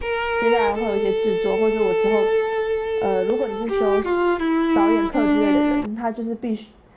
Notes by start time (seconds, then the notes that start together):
0.01 A#4
0.74 A4
3.69 G4
4.05 F4
4.39 E4
5.12 D4